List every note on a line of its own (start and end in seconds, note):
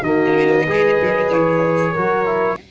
0.00 0.65 D#3
0.00 0.67 A#3
0.00 0.64 F#4
0.00 1.31 D#5
0.65 0.99 G#3
0.65 1.95 G#4
0.65 1.92 B4
1.01 1.30 F#3
1.30 1.94 E3
1.30 2.56 C#5
1.92 2.56 F#3
1.92 2.25 F#4
1.92 2.56 A#4
2.25 2.56 E4